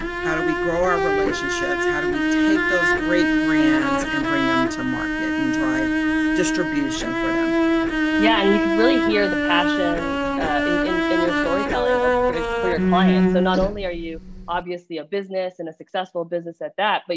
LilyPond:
\new Staff \with { instrumentName = "cello" } { \time 4/4 \tempo 4 = 141 f'2 g'4 f'4~ | f'4 dis'4 f'4 dis'4~ | dis'4 cis'8 dis'8 e'4 dis'4~ | dis'1~ |
dis'8 e'2 dis'4 e'8~ | e'4. d'2 cis'8~ | cis'8 d'4 e'4 d'8 cis'8 b8~ | b4 ais4 fis2 | }